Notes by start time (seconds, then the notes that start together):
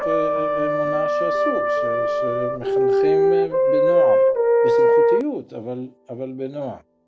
0.00 D5
2.62 G4
3.50 C5
4.35 A#4